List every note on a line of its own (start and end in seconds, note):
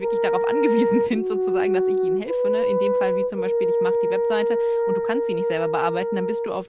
0.00 1.11 A#4
1.12 2.23 F#4
2.26 3.34 B4
3.34 6.68 A#4